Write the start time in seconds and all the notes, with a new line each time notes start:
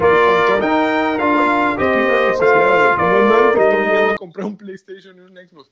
0.00 A#3 F4 A#4 D5
0.59 D#4 G5
1.18 D4 F4 F5
1.76 C4 G4 C5 D#5
2.08 A#3
2.37 A3 F4 F5
2.97 A#3 A#4 D5
3.27 A3
3.54 G3 D#4 D#5
3.87 A4